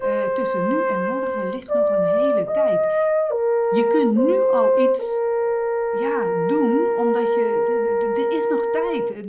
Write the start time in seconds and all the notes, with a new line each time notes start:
0.00 C5
1.68 D5
2.47 D#5
3.31 A#4
4.16 C5
4.99 A#4